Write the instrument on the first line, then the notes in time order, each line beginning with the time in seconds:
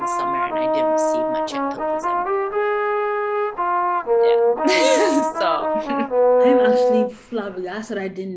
trombone
0.00 F4
0.50 D#4
1.50 C#4
1.78 D#4
2.02 F4
2.25 G4
2.51 G#4
3.57 F4
4.05 A#3
4.58 D#4
5.34 E4
5.60 D#4
5.85 C#4
6.08 B3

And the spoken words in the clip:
the summer and I didn't receive my check till December. Yeah. so I'm actually flabbergasted. I didn't